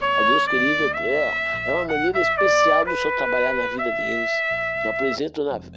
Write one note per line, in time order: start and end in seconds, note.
0.00 0.46 C#5
0.46 0.93 D5
0.93 1.87 E5
1.88 2.12 F#5
2.14 2.37 E5
2.37 2.84 D5
2.86 3.78 B4
3.78 5.19 E5